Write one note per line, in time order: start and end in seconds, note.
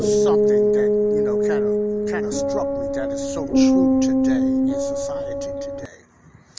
0.00 2.31 G#3
2.31 3.49 C#4
3.51 4.67 C4
4.67 5.85 C#4